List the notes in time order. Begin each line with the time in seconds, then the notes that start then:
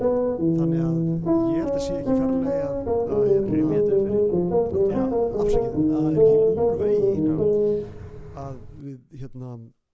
0.00 B3
0.38 E3
1.26 E4
1.63 C#4
2.06 C4
2.44 C#4
2.86 A#3
3.10 G#3
3.26 G3
3.47 D#3
3.68 G#3
3.88 G3
4.07 G#3
4.31 F3
4.50 A#3
4.72 G3
4.94 C4
5.11 A#3
5.33 G#3
5.52 A#3
5.74 D#3
6.15 A3
6.56 A#3
6.78 G#3
6.99 G3
7.13 D#3
7.37 G#3